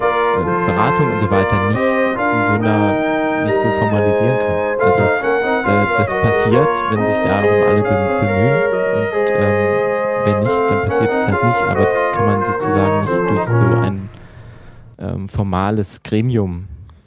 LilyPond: <<
  \new Staff \with { instrumentName = "trumpet" } { \time 4/4 \tempo 4 = 138 d''4 c''2 d''4 | dis''4 f''4 g''2 | ais''4 gis''2 f''4 | fis''4 f''4 dis''4 cis''4 |
dis''2 f''2 | dis''1 | f''4 fis''4 f''4 dis''4 | cis''8 c''8 cis''4 c''4 ais'4 | }
  \new Staff \with { instrumentName = "horn" } { \time 4/4 ais'4 a'2 ais'4 | c''4 ais'2.~ | ais'4 c''2. | ais'4 gis'8 cis''8 ais'2 |
gis'8 ais'8 c''4 cis''2~ | cis''4 c''2.~ | c''4 ais'4 gis'8 ais'8 c''4 | ais'2 a'4 f'4 | }
  \new Staff \with { instrumentName = "trombone" } { \time 4/4 f'1 | g'4 f'4 dis'2~ | dis'2. f'8 dis'8 | cis'8 dis'8 f'4 fis'4 f'4 |
dis'4 gis'2 ais'4~ | ais'4 gis'2. | c'4 cis'8 dis'8 f'4 fis'8 f'8~ | f'4 fis'8 dis'8 c'8 cis'16 dis'16 cis'4 | }
  \new Staff \with { instrumentName = "tuba" } { \time 4/4 ais4 f2 ais4 | c'4 d'4 dis'2 | g4 gis2 a4 | ais8 c'8 cis'8 ais8 fis8 gis8 ais4 |
c'4 gis4 cis'8 c'8 ais8 gis8 | fis4 gis2. | a4 ais8 c'8 cis'4 a4 | ais4 dis4 f4 ais,4 | }
>>